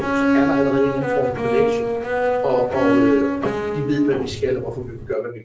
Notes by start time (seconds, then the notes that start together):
0.00 C#4
1.02 B3
1.36 A#3
2.03 B3
2.73 C#4
3.43 G#3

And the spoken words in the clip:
så er der allerede en eller anden form for connection. Og, og, øh, og de ved, hvad vi skal, og hvorfor vi gør, hvad vi